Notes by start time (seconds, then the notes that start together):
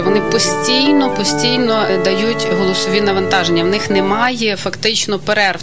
0.00 D3 A3 F#4 D5
0.19 E3 G4
0.43 F#3 D4 A4
0.83 G3 B4 E5
1.03 F#5
1.12 G5
1.22 D3 A4 F#5
1.64 A3 C#4 E5
3.89 D4 F#5
4.07 C#4